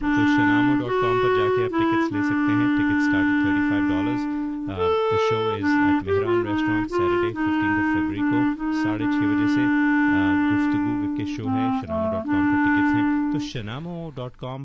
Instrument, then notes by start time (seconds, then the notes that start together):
clarinet
0.01 D4
0.85 F#4
1.70 E4
2.09 D4
4.76 A4
5.59 D4
6.05 G4
6.25 F4
6.43 D#4
6.89 F4
7.32 D#4
8.13 D4
8.55 D#4
8.96 D4
11.40 C4
11.84 A3
12.24 D4